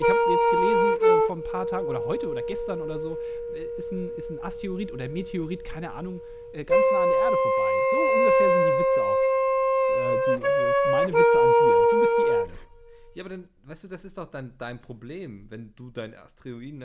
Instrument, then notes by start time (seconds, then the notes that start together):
saxophone
0.00 A#4
0.98 A4
1.30 A#4
6.69 C5
10.40 C#5
11.12 A#4